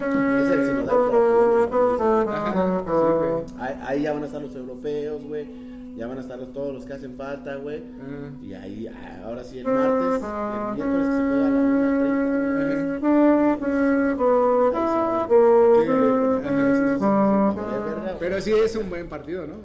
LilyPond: \new Staff \with { instrumentName = "bassoon" } { \time 4/4 \tempo 4 = 106 cis'4. b8 ais4 b8 a8 | gis8 fis8 e4 b2~ | b1~ | b1~ |
b4 c'4 gis4 cis'4~ | cis'2. d'4 | cis'4 b4 e'4 ais4 | c'4 cis'4 g4 gis4 | }